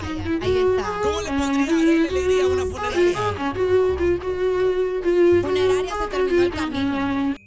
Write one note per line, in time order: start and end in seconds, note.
0.02 0.23 D#4
0.24 0.41 E4
0.41 0.82 F#4
0.82 1.24 G#4
1.26 1.67 C#4
1.67 2.08 E4
2.08 2.71 F#4
2.77 2.94 G#4
2.94 3.14 F4
3.14 3.35 G#4
3.36 3.55 C#4
3.55 3.97 F#4
3.98 4.19 F4
4.21 5.03 F#4
5.03 5.45 F4
5.45 5.87 F#4
5.90 6.11 G#4
6.11 6.29 F#4
6.29 6.50 F4
6.53 6.71 D#4
6.71 7.34 C#4